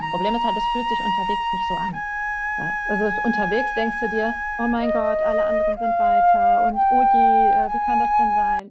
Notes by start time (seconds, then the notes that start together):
0.00 A#5
1.92 G#5
4.79 D#5
5.75 F5
6.71 G5
7.65 G#5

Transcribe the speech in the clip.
mhm. Problem ist halt, es fühlt sich unterwegs nicht so an. Ja, also unterwegs denkst du dir, oh mein Gott, alle anderen sind weiter und oh je, äh, wie kann das denn sein?